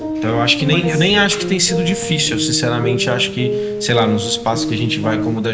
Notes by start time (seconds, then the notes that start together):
0.00 D#4
0.32 D4
0.59 C4
0.82 A#3
1.13 G#3
1.38 F3
1.68 A#3
2.25 D#3
2.81 G3
3.37 G#3
3.90 A#3
4.51 D#3
5.02 D#4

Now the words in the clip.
Então eu acho que nem, eu nem acho que tem sido difícil. Eu sinceramente acho que, sei lá, nos espaços que a gente vai, como o da